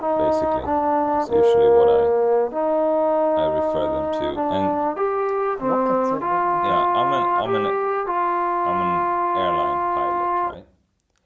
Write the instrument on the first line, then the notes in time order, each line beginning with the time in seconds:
trombone
0.00 D#4
0.65 D4
1.27 A#3
2.51 D#4
4.34 D4
4.96 G4
5.59 C4
6.20 F4
7.44 G4
8.06 F4